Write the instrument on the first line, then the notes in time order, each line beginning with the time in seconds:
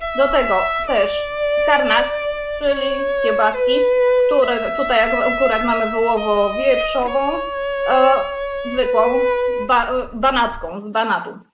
violin
0.00 E5
0.87 D5
2.68 C#5
3.53 B4
4.42 E5
6.16 D#5
7.06 C#5
8.80 B4